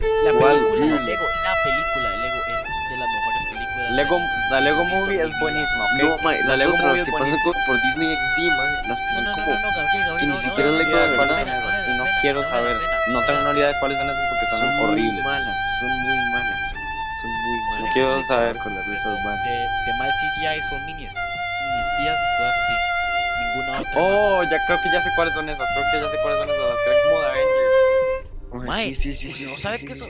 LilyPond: \new Staff \with { instrumentName = "violin" } { \time 4/4 \tempo 4 = 68 a'4 e''2 a''4 | g''2 fis''4 g''4 | a''8 g''8 fis''4 g''2 | f''4 g''4 e''4. f''8~ |
f''4 g''2 a''4~ | a''4 g''2. | f''2. g''4~ | g''4 f''8 dis''8 d''4 c''4 | }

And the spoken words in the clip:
La película de. Lego, la película de Lego es de las mejores películas de Lego, animación la Lego Movie es buenísima, ¿ok? No, mae, la las Lego otras Movie las es que pasan por Disney XD, mae, las que No, son no, no, como no, no, Gabriel, Gabriel, que ni siquiera no, es no, Lego no, de no, cuáles son esas y no pena, quiero saber. pena, No tengo ni idea de cuáles son esas porque son, muy horribles. malas, son muy malas. Son muy malas. No quiero saber. acordar de esas varas. De, de mal CGI son mini, es- mini espías y cosas así. Ninguna otra. Oh, ya creo que ya sé cuáles son esas. Creo que ya sé cuáles son esas. Las creen como de Avengers. Mae, sí, sí, sí, ¿usted no sí, sabe sí, son?